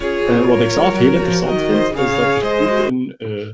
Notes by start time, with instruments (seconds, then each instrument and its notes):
0.00 cello C#4, viola F4, violin G#4 C#5
0.24 cello C4
0.49 cello A#3, violin A#4
0.74 cello G#3
0.93 cello F#3, viola F#4
1.22 cello F3
1.44 cello D#3, violin D#5
1.69 violin C5
1.91 cello C#3, viola G#4, violin C#5 F5
2.42 cello G#3, violin C5 D#5
2.67 viola F#4